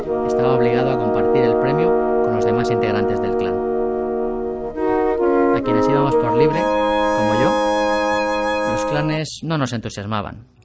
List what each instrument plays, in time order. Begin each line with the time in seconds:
0.00 bassoon D#3, saxophone A#3, horn F#4, violin D#5
4.74 bassoon D#4, saxophone F#4, horn A#4
5.15 bassoon C#4, saxophone F4
5.61 bassoon C4, saxophone D#4, horn G#4
6.09 bassoon A#3, horn A#4
6.50 bassoon G#3, horn C5, violin G#5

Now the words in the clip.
estaba obligado a compartir el premio con los demás integrantes del clan. A quienes íbamos por libre, como yo, los clanes no nos entusiasmaban,